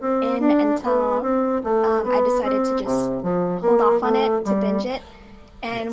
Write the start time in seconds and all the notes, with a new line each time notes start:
0.00 C4
0.39 D4
0.83 B3
1.21 C4
1.63 A3
2.03 B3
2.43 C4
2.84 C3
3.23 F3
3.61 A#3
4.01 A3
4.44 G3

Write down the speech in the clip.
in until um, I decided to just hold off on it to binge it. And yes.